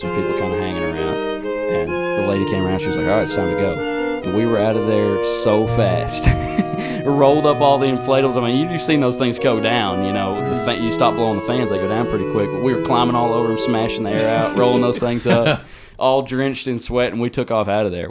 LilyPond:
<<
  \new Staff \with { instrumentName = "violin" } { \time 4/4 \tempo 4 = 128 c''4. cis''8 dis''4 c''4 | gis''4 ais''4 fis''4 f''4~ | f''4 dis''4 d''2~ | d''4 dis''2.~ |
dis''1 | cis''4 d''4 e''2 | cis''2 b'2 | cis''2 d''4 b'4 | }
  \new Staff \with { instrumentName = "horn" } { \time 4/4 gis'2 ais'4 gis'4 | c''4 ais'2 b'4 | ais'4 fis'8 gis'8 ais'4. b'8 | ais'8 gis'8 fis'2.~ |
fis'1~ | fis'2 e'4 gis'4 | a'2. gis'4 | a'2. g'4 | }
  \new Staff \with { instrumentName = "clarinet" } { \time 4/4 f'4 dis'2. | f'2 dis'2 | d'4 dis'4 f'2 | ais2. b4~ |
b1 | cis'4 b2 e'4~ | e'4 fis'2 e'4~ | e'2 d'2 | }
  \new Staff \with { instrumentName = "tuba" } { \time 4/4 f8 g8 gis4 g4 gis4 | f4 d4 dis4 gis4 | ais8 b4. ais2 | ais,4 dis2~ dis8 cis8 |
b,2. b4 | ais4 b4 gis4 e4 | a8 gis8 fis8 e8 d4 e4 | a4 g4 fis4 g4 | }
>>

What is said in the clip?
There's people kind of hanging around. And the lady came around, she was like, All right, it's time to go. And we were out of there so fast. Rolled up all the inflatables. I mean, you've seen those things go down. You know, the Mm. fa- you stop blowing the fans, they go down pretty quick. But we were climbing all over them, smashing the air out, rolling those things up, all drenched in sweat, and we took off out of there.